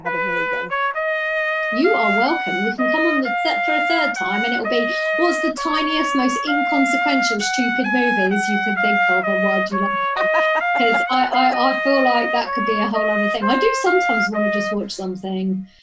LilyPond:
\new Staff \with { instrumentName = "trumpet" } { \time 4/4 \tempo 4 = 130 b'4. cis''8 dis''2 | f''4 fis''4 dis''4 f''4~ | f''4 fis''4 dis''2 | cis''2 f''2 |
fis''4 gis''4 fis''4 f''4 | dis''4 cis''4 dis''4 f''4 | fis''8 f''8 dis''2 cis''4 | dis''4 c''4 f''4 dis''4 | }